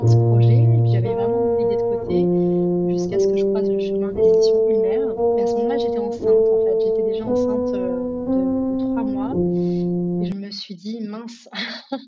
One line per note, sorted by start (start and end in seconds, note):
0.01 1.03 A#2
1.03 2.07 A#3
2.07 3.10 F3
3.11 4.14 G3
4.15 5.16 A3
5.16 6.19 A#3
6.22 7.25 A3
7.26 8.26 B3
8.26 9.29 C4
9.33 10.32 F3